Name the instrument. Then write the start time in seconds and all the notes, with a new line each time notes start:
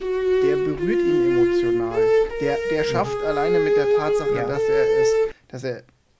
viola
0.00 F#4
0.78 F4
1.91 A4
2.29 A#4
3.04 G#4
4.54 A4